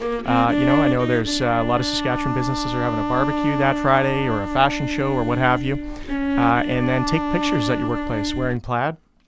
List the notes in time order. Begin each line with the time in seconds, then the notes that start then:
0.00 A#3
0.25 C4
0.47 D4
0.98 D#4
1.25 D4
6.08 C#4
6.55 D4